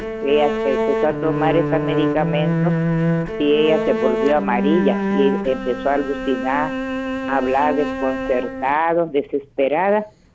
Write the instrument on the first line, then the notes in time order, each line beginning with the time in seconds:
cello
0.00 A3
1.10 D3
2.17 E3
3.27 A3
4.35 G3
5.47 C4